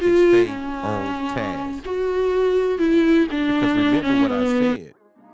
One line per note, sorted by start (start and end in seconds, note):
0.00 0.45 F4
0.45 1.79 C#4
1.85 2.78 F#4
2.78 3.27 E4
3.31 4.02 D4
4.02 4.26 C#4
4.26 4.75 B3